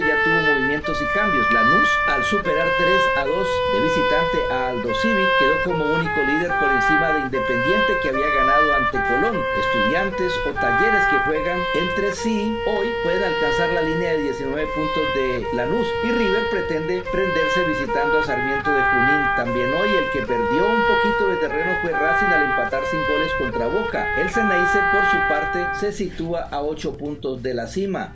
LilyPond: \new Staff \with { instrumentName = "oboe" } { \time 4/4 \tempo 4 = 74 a'4 d''2 c''4 | b'2 c''4 ais'8 gis'8 | g'4 c''4 d''4 g'8 c''8~ | c''8 b'8 g'4 c''4 ais'4~ |
ais'2 c''4 ais'4~ | ais'4 c''4 ais'8 gis'8 g'4 | c''4 ais'4. gis'8 g'4 | c''4 ais'8 gis'8 g'2 | }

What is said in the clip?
ya tuvo movimientos y cambios. Lanús al superar 3 a 2 de visitante a Aldo Civi quedó como único líder por encima de Independiente que había ganado ante Colón. Estudiantes o talleres que juegan entre sí hoy pueden alcanzar la línea de 19 puntos de Lanús y River pretende prenderse visitando a Sarmiento de Junín. También hoy el que perdió un poquito de terreno fue Racing al empatar sin goles contra Boca. El Ceneice por su parte se sitúa a 8 puntos de la cima.